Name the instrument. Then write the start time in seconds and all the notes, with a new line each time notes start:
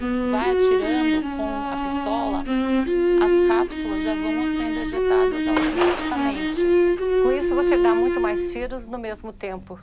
viola
0.00 B3
0.41 F#4
0.81 D#4
1.22 C#4
2.46 C4
2.85 F4
3.70 D#4
4.92 F#4
5.31 D#4
5.74 F4
5.98 D#4
6.13 C#4
6.35 D#4
6.56 F4
6.98 F#4
7.38 F4